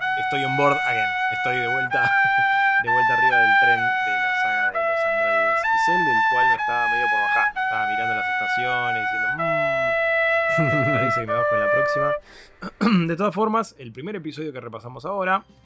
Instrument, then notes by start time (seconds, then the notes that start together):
trumpet
0.00 F#5
1.90 G5
2.86 A5
3.31 G5
3.77 F#5
4.73 E5
5.62 A5
6.58 G#5
7.55 F#5
9.37 E5
11.27 D5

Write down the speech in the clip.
estoy on board again. Estoy de vuelta, de vuelta arriba del tren de la saga de los androides y Cell, del cual me estaba medio por bajar. Estaba mirando las estaciones diciendo, mmm, me parece que me bajo en la próxima. De todas formas, el primer episodio que repasamos ahora,